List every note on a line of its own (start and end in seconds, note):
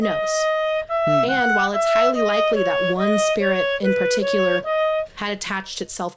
0.00 0.84 D#5
0.88 1.27 E5
1.27 1.69 F#5
1.73 2.14 E5
2.14 2.53 D#5
2.53 2.95 C#5
2.96 3.38 D#5
3.39 3.81 C#5
3.82 4.21 B4
4.21 4.63 C#5
4.63 5.05 D#5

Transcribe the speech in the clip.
knows. Hmm. And while it's highly likely that one spirit in particular had attached itself